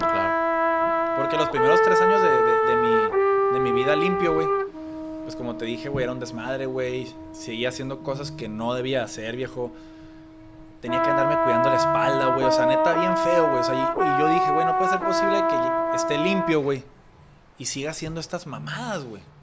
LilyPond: \new Staff \with { instrumentName = "trombone" } { \time 4/4 \tempo 4 = 116 e'2. a'4~ | a'2 g'2~ | g'4 dis'2.~ | dis'1~ |
dis'1~ | dis'4 e'2. | dis'4 e'2 fis'4~ | fis'4 e'2. | }